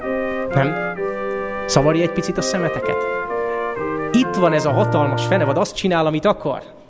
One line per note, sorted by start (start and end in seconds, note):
0.00 0.50 C4
0.00 0.48 G4
0.00 0.72 C5
0.00 0.47 D#5
0.50 0.96 F3
0.50 0.94 G#4
0.50 0.95 F5
0.72 0.96 D5
0.94 2.35 G3
0.94 2.81 G4
0.94 2.34 B4
0.94 2.35 D5
2.34 2.56 C4
2.34 3.26 C5
2.34 2.81 D#5
2.56 2.79 A#3
2.81 3.28 A3
2.81 3.75 F4
2.81 3.28 F5
3.26 3.75 A#3
3.26 4.19 A#4
3.26 3.75 D5
3.75 4.20 D#3
3.75 4.22 G4
3.75 3.98 C5
3.98 4.09 D5
4.11 4.21 D#5
4.20 4.67 F3
4.20 4.44 F4
4.20 4.67 A4
4.20 4.67 C5
4.44 4.67 D#4
4.67 5.60 A#2
4.67 5.63 D4
4.67 5.60 F4
4.67 5.60 A#4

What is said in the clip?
nem szavarja egy picit a szemeteket? Itt van ez a hatalmas fenevad, azt csinál, amit akar.